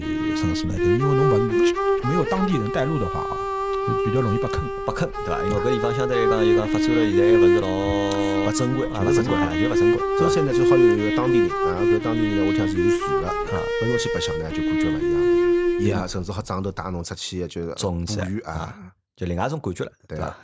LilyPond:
\new Staff \with { instrumentName = "viola" } { \time 4/4 \tempo 4 = 120 dis'4. f'8 g'4 f'8 g'8 | gis'8 ais'16 gis'16 g'2.~ | g'2~ g'16 gis'4.~ gis'16~ | gis'16 g'8 f'8 dis'4 f'4 dis'8.~ |
dis'2 f'8 d'8 dis'8 f'8 | g'4 f'4 dis'8 f'8 g'8 f'8 | dis'4. f'8 g'8 gis'8 ais'4~ | ais'4 dis'4 f'2 | }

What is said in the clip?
城市呢？就是因为侬勿是没有当地人带路的话啊，就比较容易被坑。被坑对伐？因为搿地方相对来讲，就讲发展了，现在还勿是老勿正规啊，就是正规勿正规啊，就勿正规。舟山呢，最好有一个当地人啊，搿当地人呢，屋里向是有船个啊，搿侬去白相呢，就感觉勿一样了，就伊啊，甚至好早头带侬出去，就是捕种鱼啊，就另外一种感觉了，对伐？